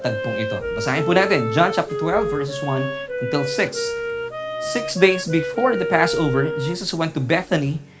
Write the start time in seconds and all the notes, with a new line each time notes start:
0.00 C5
0.60 A#4
0.93 A4
1.86 G#4
2.47 C#5
3.08 B4
3.72 A#4
4.30 D#5
4.94 C#5
5.27 B4
5.54 A#4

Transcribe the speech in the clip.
tagpong ito. Basahin po natin. John chapter 12 verses 1 until 6. Six days before the Passover, Jesus went to Bethany